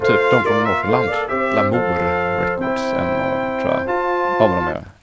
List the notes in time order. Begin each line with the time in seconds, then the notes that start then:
0.00 A3 F4 C5 F5
0.44 A#3 A#4 D5
0.65 E5
0.83 A3 C5 F5
1.07 A#3 A4 D5
1.28 C4 G4 C5 E5
1.72 F3 A4 F5
2.57 C4 E4 G5
3.86 F4 A5